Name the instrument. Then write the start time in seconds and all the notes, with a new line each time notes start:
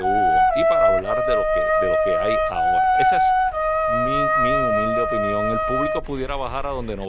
flute
0.00 F#5
0.50 E5
1.03 D#5
2.51 F#5
3.51 D#5